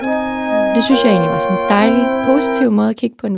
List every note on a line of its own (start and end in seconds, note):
0.00 0.88 C4
0.00 0.89 D#4
0.00 0.90 D#5
0.00 0.90 G#5
0.89 1.78 A#3
0.89 1.77 F4
0.89 1.78 C#5
0.89 2.65 G5
1.79 2.65 C4
1.79 2.65 E4
1.79 2.23 C5
2.23 2.65 A#4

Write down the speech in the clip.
Og det synes jeg egentlig var sådan en dejlig, positiv måde at kigge på en